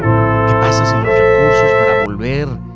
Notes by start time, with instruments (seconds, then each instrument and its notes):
0.00 tuba A2, trombone C4, horn E4, trumpet A4
1.03 tuba A3, trombone A4, horn C5, trumpet E5